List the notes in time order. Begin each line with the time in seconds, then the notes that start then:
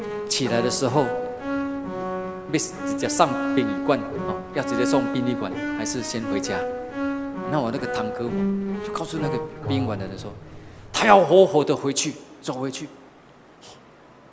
0.00 G#3
0.49 F#3
0.94 B3
1.39 C#4
1.84 F#3
2.78 C#4
3.00 D4
3.22 C#4
4.15 F#3
4.60 C#4
5.54 D4
5.98 D#4
6.21 C#4
6.45 B3
6.91 C#4
7.34 F#3
7.80 B3
8.28 G3
8.72 G#3
9.20 D#3
9.64 G#2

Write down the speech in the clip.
起来的时候，，miss 直接上殡仪馆哦，要直接送殡仪馆，还是先回家？那我那个堂哥哦，就告诉那个殡仪馆的人说，他要活活的回去，走回去。